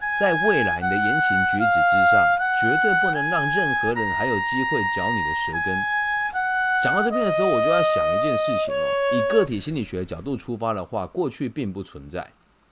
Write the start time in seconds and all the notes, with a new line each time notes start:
0.00 G#5
0.80 F#5
1.59 F5
2.38 F#5
3.13 G#5
3.94 A#5
5.52 G#5
6.32 F#5
7.09 D#5
8.67 C#5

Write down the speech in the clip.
在未来你的言行举止之上，绝对不能让任何人还有机会嚼你的舌根。讲到这边的时候，我就要想一件事情哦。以个体心理学的角度出发的话，过去并不存在，